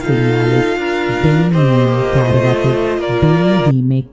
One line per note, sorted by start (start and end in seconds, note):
0.00 0.77 D#4
0.00 1.49 F4
0.00 0.78 A4
0.00 1.48 F5
0.77 1.51 D4
0.77 1.52 A#4
1.52 1.88 C4
1.52 2.25 G4
1.52 2.99 C5
1.52 3.01 D#5
1.88 2.25 A#3
2.25 2.98 A3
2.25 3.71 F4
2.98 3.71 A#3
2.98 3.71 A#4
2.98 3.71 D5